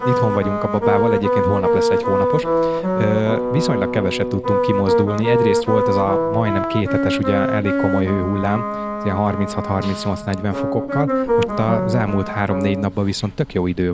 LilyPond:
\new Staff \with { instrumentName = "bassoon" } { \time 4/4 \tempo 4 = 149 b4 gis4 ais4 b4 | ais4 b4 e4 fis4 | b,2. b4 | ais8 gis8 ais4 b4 e4 |
e'4 cis'4 c'4 cis'4 | gis1~ | gis2 cis4 cis'8 c'8 | ais8 gis8 fis4 gis4 cis4 | }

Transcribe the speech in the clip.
itthon vagyunk a babával, egyébként holnap lesz egy hónapos, ö, viszonylag keveset tudtunk kimozdulni. Egyrészt volt ez a majdnem kéthetes, ugye elég komoly hőhullám, ez ilyen 36-38-40 fokokkal. Most az elmúlt három-négy napban viszont tök jó idő